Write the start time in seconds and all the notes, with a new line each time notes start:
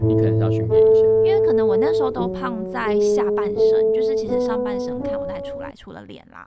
0.00 A2
0.68 A3
2.17 F#3
2.83 G#3
3.55 A3
4.28 B3
5.00 C#4